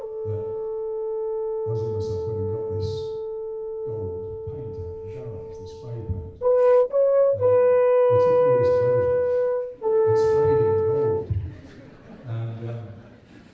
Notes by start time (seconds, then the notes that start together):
0.00 A4
6.40 B4
6.90 C#5
7.39 B4
9.81 A4